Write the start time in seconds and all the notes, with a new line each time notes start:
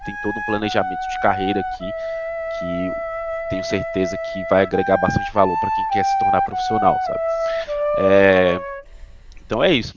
0.00 G#5
0.60 F#5
1.79 E5
4.71 G5
5.34 A5
5.89 G5
6.50 F#5
7.06 E5
7.66 D5
8.25 C#5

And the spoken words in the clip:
tem todo um planejamento de carreira aqui que tenho certeza que vai agregar bastante valor para quem quer se tornar profissional, sabe? É, então é isso,